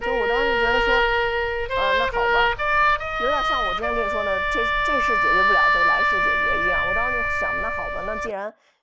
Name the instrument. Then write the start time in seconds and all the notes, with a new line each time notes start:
oboe
0.01 A#4
1.69 C5
2.12 A#4
2.58 D5
2.99 D#5
3.82 D5